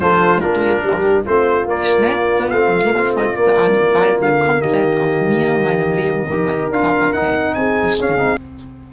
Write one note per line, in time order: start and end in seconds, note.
0.00 0.42 F3
0.00 0.41 F4
0.00 0.40 A4
0.00 0.40 C5
0.40 0.83 A#3
0.40 1.25 D4
0.40 0.82 F4
0.40 1.24 A#4
0.83 1.25 G3
0.83 1.24 G4
1.24 1.65 A3
1.24 1.67 C4
1.24 4.60 F4
1.24 1.68 C5
1.65 2.49 A#3
1.65 2.51 A#3
1.65 2.49 D5
2.49 3.35 A3
2.49 2.84 C4
2.49 3.12 F5
2.84 2.94 A#3
2.96 3.36 C4
3.16 3.35 D#5
3.35 4.19 A#3
3.35 6.30 A#3
3.35 4.19 D5
4.19 4.60 D3
4.19 4.61 F5
4.60 6.28 D#3
4.60 6.26 G4
4.60 6.71 D#5
6.26 6.70 D#4
6.26 6.72 G4
6.26 7.52 A#4
6.70 7.12 D4
6.70 7.14 F4
6.70 7.12 F5
7.12 7.55 D#4
7.12 7.98 D#4
7.12 7.54 F#5
7.54 7.97 C4
7.54 8.37 G#4
7.54 7.96 G#5
7.99 8.20 C#4
7.99 8.17 C#4
7.99 8.37 F5
8.17 8.37 C4
8.17 8.37 D#4